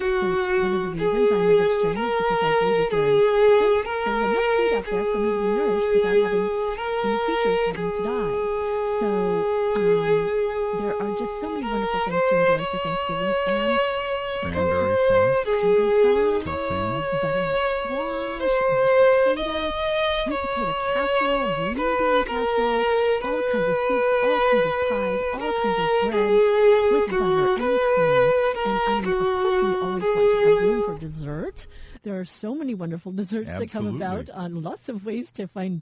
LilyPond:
\new Staff \with { instrumentName = "violin" } { \time 4/4 \tempo 4 = 62 fis'4 gis'4 ais'4 gis'4 | ais'4 gis'2 ais'4 | gis'1 | ais'8 c''8 cis''2 c''4 |
gis'4 cis''2 c''4 | dis''4 cis''4. b'8 ais'4 | b'2~ b'16 ais'8. gis'4 | fis'8 b'4 ais'8 fis'4 gis'4 | }